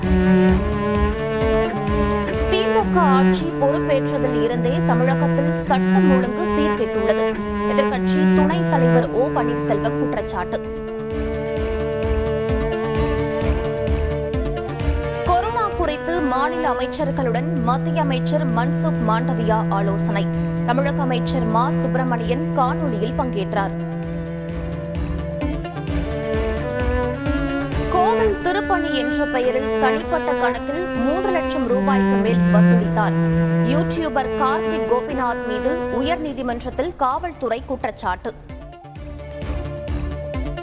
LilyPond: \new Staff \with { instrumentName = "cello" } { \time 4/4 \tempo 4 = 53 fis8 gis8 a8 gis8 a8 fis8 d4 | e4 fis8 gis8 a8 gis8 fis8 e8 | d4 a2.~ | a4 ais4 b4 e4~ |
e1~ | e2. a8 b8 | cis'8 a8 d'4 a8 b8 c'4 | g8 f8 e4 a4 b4 | }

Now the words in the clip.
திமுக ஆட்சி பொறுப்பேற்றதில் இருந்தே தமிழகத்தில் சட்டம் ஒழுங்கு சீர்கெட்டுள்ளது. எதிர்க்கட்சி துணைத் தலைவர் ஓ பன்னீர்செல்வம் குற்றச்சாட்டு. கொரோனா குறித்து மாநில அமைச்சர்களுடன் மத்திய அமைச்சர் மன்சுக் மாண்டவியா ஆலோசனை. தமிழக அமைச்சர் மா சுப்பிரமணியன் காணொலியில் பங்கேற்றார். கோவில் திருப்பணி என்ற பெயரில் தனிப்பட்ட கணக்கில் மூன்று லட்சம் ரூபாய்க்கு மேல் வசூலித்தார். யூடியூபர் கார்த்திக் கோபிநாத் மீது உயர்நீதிமன்றத்தில் காவல்துறை குற்றச்சாட்டு.